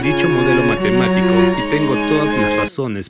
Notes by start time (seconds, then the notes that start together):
0.00 C#3 F4 C#5 G#5
0.77 F#3 F#4 A#5
1.21 F4
1.54 G#3 D#4
1.93 G#5
2.30 C5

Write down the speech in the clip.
dicho modelo matemático y tengo todas las razones